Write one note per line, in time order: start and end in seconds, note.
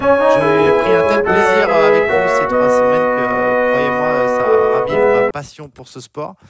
0.00 0.61 C#4
0.00 0.20 C#4
0.00 0.42 C#5
0.00 1.24 G#5
0.20 0.40 D#4
0.40 1.24 E4
0.40 0.81 G#4
0.64 0.84 B3
0.81 1.04 A3
0.81 1.23 C#5
1.04 1.25 G#3
1.24 1.64 F#3
1.24 1.66 A4
1.24 1.45 D#5
1.24 1.66 F#5
1.45 1.65 C#5
1.64 2.06 G#3
1.64 2.08 G#4
1.64 2.06 B4
1.64 2.49 E5
2.08 2.48 A#3
2.08 4.89 F#4
2.08 2.50 C#5
2.48 4.44 B3
2.48 5.31 B4
2.48 4.88 D#5
4.44 4.86 A3
4.88 5.31 G#3
4.88 5.31 B3
4.88 5.30 E5